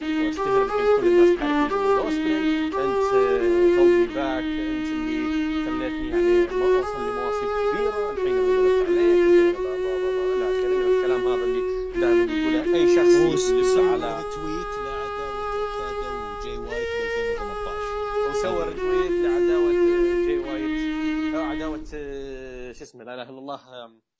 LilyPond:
\new Staff \with { instrumentName = "viola" } { \time 4/4 \tempo 4 = 88 dis'8 g'8 gis'8 f'8 d'8 g'8 dis'4 | g'4 f'4 dis'2~ | dis'4 f'8 fis'8 gis'2 | fis'4 f'4 fis'2~ |
fis'4. f'8 dis'8 f'4 fis'8~ | fis'8 gis'2.~ gis'8~ | gis'8 ais'4 gis'2 fis'8 | f'2 dis'2 | }